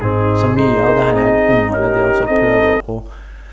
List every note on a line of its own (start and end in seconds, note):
0.00 0.55 G#2
0.00 0.56 C4
0.00 0.55 D#4
0.00 0.56 G#4
0.55 0.83 G#3
0.55 2.80 D#4
0.55 1.69 G#4
0.55 1.12 C5
0.84 1.12 A#3
1.12 1.69 C4
1.12 1.71 D#5
1.69 2.26 C#4
1.69 2.27 G4
1.69 2.26 A#4
2.26 2.80 C4
2.26 2.80 A4
2.26 2.80 D#5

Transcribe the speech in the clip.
Så mye av det her omhandler det å prøve å